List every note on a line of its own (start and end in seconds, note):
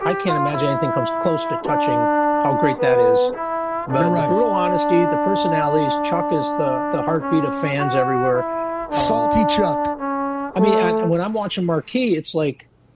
0.00 0.27 G4
0.27 0.53 F4
0.53 1.64 E4
1.66 2.77 D4
2.77 3.32 B3
3.33 3.88 E4
3.90 7.19 D4
7.19 7.75 C#4
7.79 8.34 F#4
8.34 8.89 E4
8.89 9.97 D4
9.97 10.53 C#4
10.56 11.12 A3